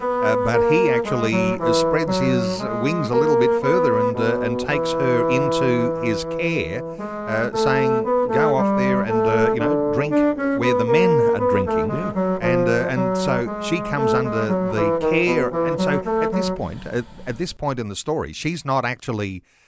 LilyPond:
\new Staff \with { instrumentName = "bassoon" } { \time 4/4 \tempo 4 = 116 b4 ais4 gis8 fis8 e4 | fis4 gis4 ais4 b4 | b,4 e2.~ | e4. gis4 a4 b8 |
a8 g4 a4 d4 d'8 | cis'8 b8 ais4 b8 a8 gis8 fis8 | f4 fis4 gis4 a8 gis8 | fis8 e8 dis8 b,8 e8 fis8 a8 fis8 | }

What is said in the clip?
Uh, but he actually spreads his wings a little bit further and uh, and takes her into his care, uh, saying, "Go off there and uh, you know drink where the men are drinking." Yeah. And uh, and so she comes under the care, and so at this point, uh, at this point in the story, she's not actually